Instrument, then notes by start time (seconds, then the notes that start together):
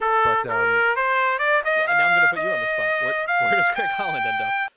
trumpet
0.00 A4
0.49 A#4
0.96 C5
1.38 D5
1.64 D#5
1.87 F5
2.35 D#5
3.27 F5
3.75 G5